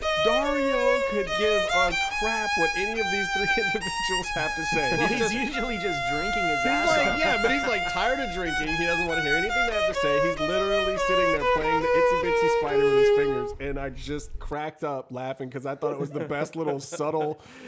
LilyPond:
\new Staff \with { instrumentName = "violin" } { \time 4/4 \tempo 4 = 142 dis''4 cis''2 dis''4 | f''8 g''8 gis''2 g''4~ | g''4 ais''4 gis''2~ | gis''4 f''2.~ |
f''1 | fis''8 gis''4 fis''4 f''8 dis''8 cis''8~ | cis''8 dis''4. cis''4 b'8 ais'8 | b'4 ais'4 gis'2 | }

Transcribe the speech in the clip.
Dario could give a crap what any of these three individuals have to say. well, he's just- usually just drinking his He's ass like, off. yeah, but he's like tired of drinking. He doesn't want to hear anything they have to say. He's literally sitting there playing the itsy bitsy spider with his fingers, and I just cracked up laughing because I thought it was the best little subtle